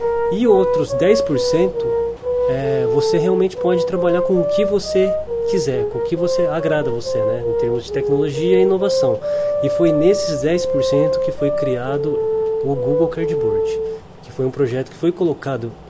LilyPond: \new Staff \with { instrumentName = "horn" } { \time 4/4 \tempo 4 = 137 ais'4 b'4 cis''4 b'4 | ais'4 b'4 a'2 | b'4 c''4 d''4 dis''4 | ais'4 gis'8 ais'8 c''4 cis''8 ais'8 |
c''4 ais'4 gis'4 ais'4 | c''4 d''2. | c''2 d''4 a'4~ | a'4 b'4 a'2 | }